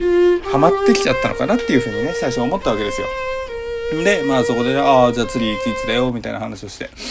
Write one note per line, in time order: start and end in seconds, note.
0.00 0.40 F4
0.43 1.08 G4
1.08 1.30 C5
1.30 2.60 A#4
2.62 3.48 C5
3.48 5.22 A#4
5.22 6.09 C5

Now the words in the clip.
ハマってきちゃったのかなっていうふうにね最初思ったわけですよ。で、まあそこで、ああ、じゃあ次いついつだよ、みたいな話をして。